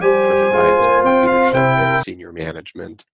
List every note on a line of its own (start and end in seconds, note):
0.00 0.50 G3
0.00 0.51 G4
0.00 1.78 C5
0.00 1.02 G#5
0.51 0.77 G#3
0.51 1.53 F4
0.79 1.03 A#3
1.03 1.52 C4
1.03 1.27 G5
1.27 1.52 F5
1.52 2.03 C3
1.52 2.03 E4
1.52 2.03 G5
1.78 2.03 A#4